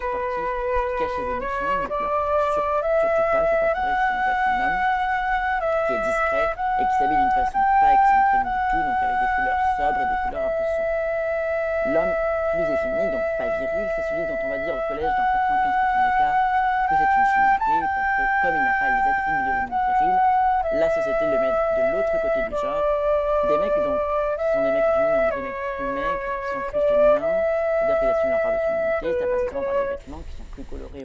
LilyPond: \new Staff \with { instrumentName = "flute" } { \time 4/4 \tempo 4 = 64 b'4. cis''8 d''4 e''4 | fis''2 e''4 fis''4 | g''4 fis''2 e''4~ | e''1 |
fis''2 g''8. a''16 g''4~ | g''4 fis''4 e''2 | d''2 e''4 cis''4~ | cis''8 d''8 e''2 b'8 cis''8 | }